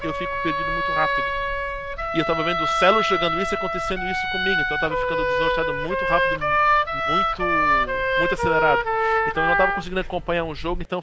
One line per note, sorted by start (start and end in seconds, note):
0.00 1.97 C#5
1.97 3.94 E5
3.95 4.89 F#5
4.89 5.88 B4
5.89 6.38 C5
6.40 6.86 D5
6.86 7.35 E5
7.39 7.87 D5
7.87 8.36 C5
8.38 8.84 A#4
8.84 9.34 A4
9.35 9.84 G4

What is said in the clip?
eu fico perdido muito rápido. E eu tava vendo o Celo jogando isso e acontecendo isso comigo. Então eu tava ficando desnorteado muito rápido, muito muito acelerado. Então eu não tava conseguindo acompanhar um jogo, então